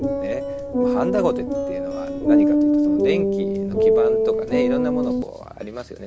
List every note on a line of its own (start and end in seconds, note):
0.00 0.73 C#4
0.73 1.46 B3
1.46 2.21 C#4
2.24 2.97 D4
2.97 3.72 G3
3.74 4.49 A3
4.50 5.22 B3